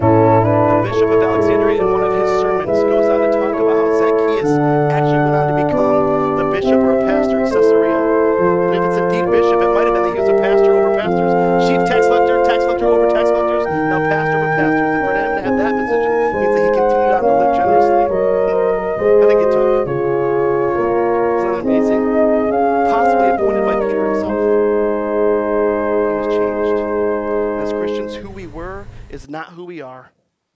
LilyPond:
<<
  \new Staff \with { instrumentName = "flute" } { \time 4/4 \tempo 4 = 68 a'8 b'8 cis''4 d''4 e''4 | cis''4 fis''4. d''4 e''8~ | e''8 c''2 d''4 e''8~ | e''8 f''2 d''4 g''8~ |
g''4. gis''4. fis''8 f''8~ | f''8 dis''2 cis''4.~ | cis''8 dis''4 f''4 dis''8 cis''8 c''8~ | c''1 | }
  \new Staff \with { instrumentName = "horn" } { \time 4/4 e'4 a'2 b'4 | a'2~ a'8 g'4.~ | g'8 a'2 ais'4.~ | ais'8 a'4 c''4 ais'4.~ |
ais'4. gis'8 ais'8 c''4 cis''8~ | cis''4 c''16 ais'16 c''4 gis'4 ais'8~ | ais'8 gis'2 ais'4 gis'8~ | gis'1 | }
  \new Staff \with { instrumentName = "horn" } { \time 4/4 cis'8 d'8 e'4 fis'4 e'4~ | e'4 d'2~ d'8 c'8 | d'16 c'16 e'4 f'2 g'8~ | g'8 c'4 f'2 dis'8~ |
dis'2.~ dis'8 cis'8 | f'8 ais'4 gis'8 fis'8 f'4.~ | f'8 dis'4 cis'8 c'8 ais8 dis'4~ | dis'1 | }
  \new Staff \with { instrumentName = "tuba" } { \time 4/4 a,4 a8 gis8 fis4 gis4 | a4 d4. b4 c'8~ | c'8 a4 f4 ais4 g8~ | g8 f4 a4 ais4 dis8~ |
dis8 dis'8 cis'8 c'8 ais8 gis4 ais8 | gis8 fis4 gis4 cis4 ais8~ | ais8 c'4 cis'4 g4 gis8~ | gis1 | }
>>